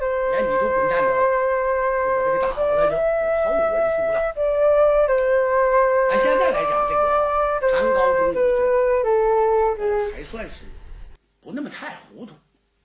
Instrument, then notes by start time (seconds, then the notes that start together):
flute
0.00 C5
2.56 D5
2.89 E5
4.35 D5
5.07 C5
6.52 D5
7.61 C5
8.34 B4
9.03 A4
9.77 G#4